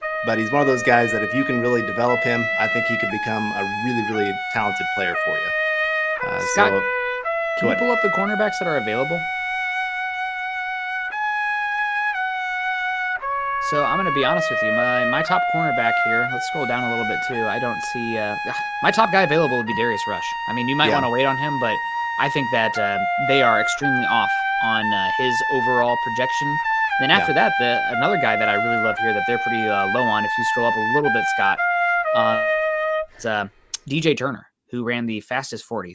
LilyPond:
\new Staff \with { instrumentName = "trumpet" } { \time 4/4 \tempo 4 = 58 dis''2 e''4 gis''4 | fis''4 dis''4 b'4 e''4 | fis''2~ fis''8. gis''4 fis''16~ | fis''8. cis''4 dis''4 f''4 fis''16~ |
fis''8. gis''2~ gis''16 ais''4~ | ais''2 f''4 g''4 | a''4 ais''8. a''16 g''4 f''4 | g''4 a''4 g''8 f''8 dis''4 | }